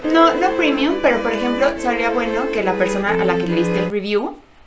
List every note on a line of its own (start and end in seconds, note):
0.00 0.43 B3
0.00 0.87 E4
0.00 0.88 A4
0.00 0.88 C5
0.45 0.87 A3
0.87 1.73 G#3
0.87 3.04 E4
0.87 1.74 B4
0.87 1.75 D5
1.73 2.60 A3
1.73 2.61 A4
1.73 2.60 C5
2.60 3.06 G3
2.60 3.06 G#4
2.60 3.03 B4
3.04 3.90 F3
3.04 3.47 C4
3.04 3.48 A4
3.47 3.90 D4
3.47 3.90 G#4
3.47 3.90 B4